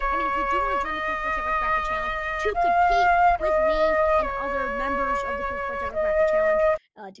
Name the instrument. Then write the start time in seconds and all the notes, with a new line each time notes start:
flute
0.00 C#5
0.84 D#5
2.54 F5
3.39 D#5
4.22 C#5
5.92 D#5